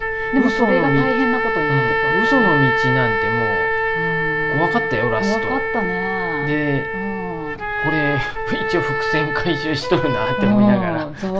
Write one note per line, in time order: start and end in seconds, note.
0.00 7.58 A4
7.58 8.32 G#4
8.34 9.82 A4
9.82 10.54 B4